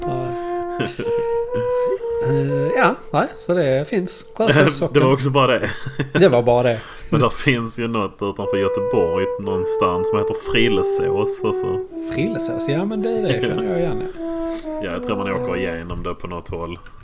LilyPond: \new Staff \with { instrumentName = "horn" } { \time 4/4 \tempo 4 = 121 f'2 ais'4 b'4 | ais'4 b'4 a'2~ | a'1~ | a'1~ |
a'4 b'2 a'4~ | a'4 g'2 fis'4 | e'2 fis'2~ | fis'8 e'4 dis'8 b2 | }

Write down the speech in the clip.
Nej. Eh, ja, nej, så det finns. Det var också bara det. Det var bara det. Men där finns ju något utanför Göteborg någonstans som heter frillesås. Alltså. Frillesås, ja men det, det känner jag igen. Ja, jag tror man åker igenom det på något håll.